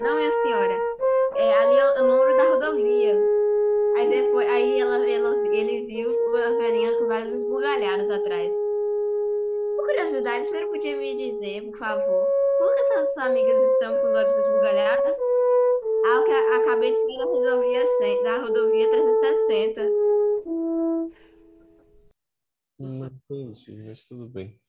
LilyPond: \new Staff \with { instrumentName = "horn" } { \time 4/4 \tempo 4 = 91 ais'4. c''8 cis''4 c''4 | gis'1~ | gis'4 ais'2 gis'4~ | gis'1~ |
gis'2 cis''2 | c''4 cis''2 b'4 | a'2 b'2 | a'2 gis'4 e'4 | }